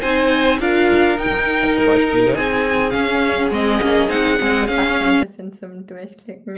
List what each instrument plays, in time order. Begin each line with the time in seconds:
0.00 cello C4, viola D#4, violin C5 G#5
0.59 cello D4, viola F4, violin A#4 F5
1.17 viola D#4, cello D#4, violin G5
1.77 violin A#4
2.34 cello C4, violin G#4 G#5
2.90 viola C#4, cello C#4, violin F5
3.50 cello G#3, viola C4, violin D#5
3.81 cello A#3, viola C#4
4.08 cello C4, viola D#4, violin F#5
4.40 cello G#3, viola C4
4.66 viola C#4, cello C#4, violin F5